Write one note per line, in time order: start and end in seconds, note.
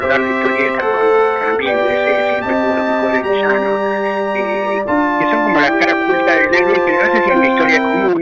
0.00 0.83 C4
0.00 0.81 G4
0.00 1.62 C5
0.00 0.79 E5
0.79 1.62 A3
0.79 1.60 A4
0.79 1.60 F#5
1.60 2.43 B3
1.60 4.84 G4
1.60 2.41 G5
1.66 2.44 D5
2.41 3.23 C4
2.41 3.25 D#5
2.41 3.22 A5
3.23 4.85 G3
3.23 6.09 D5
3.23 4.85 A#5
4.86 5.66 D4
4.86 5.68 F4
4.86 5.66 A5
5.66 6.47 E4
5.66 6.90 G4
5.66 6.47 G5
6.09 7.71 C5
6.52 7.31 F4
6.52 7.29 A5
6.91 7.71 F4
7.29 8.08 C4
7.29 8.08 G5
7.71 8.08 E4
7.71 8.08 A#4